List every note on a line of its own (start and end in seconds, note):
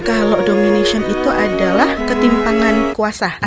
0.00 1.00 A#3
0.00 0.98 F4
0.00 0.51 A#4
0.00 0.98 C#5
0.51 0.97 G#4
0.97 1.49 B3
0.97 1.49 D#4
0.97 1.95 F#4
0.97 1.96 D#5
1.49 1.96 A#3
1.49 1.97 C#4
1.96 2.45 G#3
1.96 2.46 B3
1.96 2.94 G#4
1.96 2.94 E5
2.46 2.94 A#3
2.46 2.94 C#4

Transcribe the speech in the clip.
Kalau domination itu adalah ketimpangan kuasa mm-hmm.